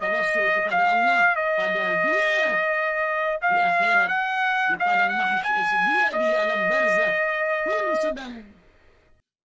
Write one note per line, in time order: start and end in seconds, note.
0.00 0.68 D#5
0.71 1.35 F5
1.35 3.40 D#5
3.41 4.08 F5
4.08 4.76 F#5
4.79 5.09 F5
5.09 5.43 F#5
5.43 6.11 G#5
6.12 8.17 D#5